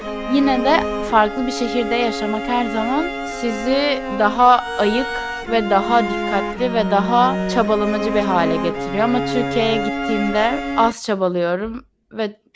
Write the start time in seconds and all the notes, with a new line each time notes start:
0.00 G#3 C4 G#4 D#5
1.08 C#4 F5
3.31 C4
4.37 A#3 A#4 F#5
5.45 G#3 F4 F5
6.55 F#3 A#4 D#5
7.65 G#3 C4 G#4
8.74 C#3 C#4 F5
9.83 C#4